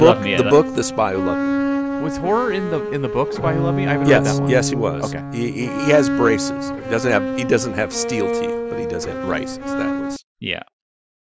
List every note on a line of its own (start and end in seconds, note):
0.00 1.12 C4
1.12 2.24 C#4
2.24 3.37 G#3
3.39 5.65 C#3
5.65 6.78 C#4
6.79 7.91 C4
7.91 9.04 A#3
9.07 9.60 C4
9.60 10.16 C#4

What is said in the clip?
Loved Me, yeah, the that's- book. The Spy Who Loved Me. Was horror in the in the books by Who Loved Me? I haven't Yes. read that one. Yes, he was. Okay. He, he he has braces. He doesn't have he doesn't have steel teeth, but he does have braces. That was yeah